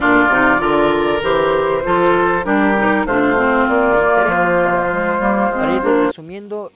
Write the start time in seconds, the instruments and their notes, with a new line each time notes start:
0.00 bassoon A#2, clarinet D4, oboe F4, flute D5
0.28 bassoon C3, clarinet D#4
0.58 bassoon D3, clarinet F4, oboe A#4
1.22 bassoon E3, clarinet G4, flute C5
1.83 bassoon F3, clarinet F4, oboe A4
2.43 bassoon G3, clarinet D4, oboe G4, flute A#4
2.77 clarinet D#4
3.05 bassoon A3, clarinet D4, oboe F4, flute C5
3.36 clarinet C4
3.68 bassoon A#3, flute D5
3.97 clarinet A#3
4.26 bassoon F3, flute C5
4.90 clarinet G#3
5.19 bassoon G3, clarinet A#3
5.49 bassoon G#3, clarinet C4
5.82 bassoon A#3, clarinet D4